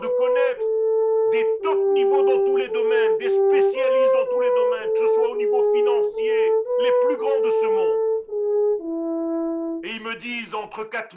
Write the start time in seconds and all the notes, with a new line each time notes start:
0.00 B4
0.57 A4
1.60 G4
2.67 A4
3.20 G4
3.73 C5
4.25 B4
4.80 A4
5.31 G#4
6.13 A4
6.65 B4
7.16 A4
8.28 G#4
8.79 E4